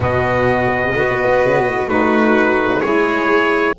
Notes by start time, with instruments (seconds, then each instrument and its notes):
0.00 double bass B2, saxophone B3, violin F#4, trumpet D#5
0.95 double bass B3, saxophone F#4, violin B4
1.87 double bass A3, saxophone D#4, violin F#4, trumpet B4
2.80 double bass G#3, saxophone E4, violin G#4, trumpet C#5